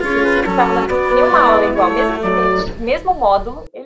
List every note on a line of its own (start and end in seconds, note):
0.00 0.45 C#4
0.00 0.44 F4
0.00 0.45 G#4
0.00 0.23 C#5
0.23 0.43 B4
0.43 0.87 F#3
0.43 0.89 C#4
0.43 1.34 F#4
0.43 0.87 A4
0.87 1.31 B3
0.87 1.78 B3
0.87 1.74 D5
1.32 1.75 G#3
1.32 2.21 E4
1.74 2.20 A3
1.74 2.66 A3
1.74 2.17 C#5
2.22 2.67 F#3
2.22 2.66 F#4
2.22 2.66 D5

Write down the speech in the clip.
de sentir que está mudando. E nenhuma aula é igual, mesmo que dê, o mesmo módulo,